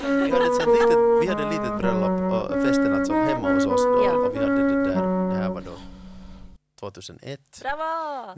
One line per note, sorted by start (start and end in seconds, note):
0.00 0.29 C#4
0.29 0.60 B3
0.64 1.25 A#3
1.25 1.81 G#3
1.81 2.42 F#3
2.48 3.08 C#4
3.08 3.39 D#4
3.42 3.67 C#4
3.67 4.29 B3
4.34 4.93 C#4
4.93 5.55 F#3